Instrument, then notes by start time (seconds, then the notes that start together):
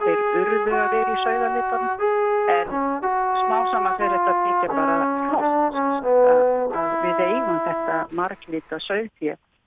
trombone
0.00 G#4
0.70 F#4
1.99 G#4
2.70 C#4
3.02 F#4
3.99 F4
4.70 C#4
5.39 D4
5.72 C#4
6.02 B3
6.74 E4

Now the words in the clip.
Þeir urðu að vera í sögðalitunum. En smá saman fyrir þetta tekja bara flott sagt, að, að við eigum þetta marglita sögðið